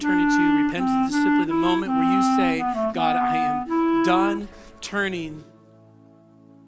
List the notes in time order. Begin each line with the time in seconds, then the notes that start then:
0.00 D4
0.74 C4
1.09 D4
1.46 E4
1.83 C4
2.56 B3
2.73 A3
2.93 B3
3.66 E4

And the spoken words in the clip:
turning to, repentance is simply the moment where you say, God, I am done turning